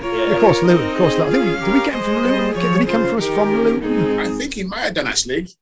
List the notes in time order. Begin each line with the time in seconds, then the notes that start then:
0.00 A#3 F4 A#4 C#5
0.64 C4 D#4 D#5
0.95 G#4
1.26 C#4 F4 F5
1.59 G4 A#4
1.90 G#3 G#4 C5 D#5
2.24 G3
2.53 F3 C#5
2.85 C#3 F4 C5
3.16 D#3 D#4 G4 A#4
3.49 C#4
3.80 G#2 C4 D#4 G#4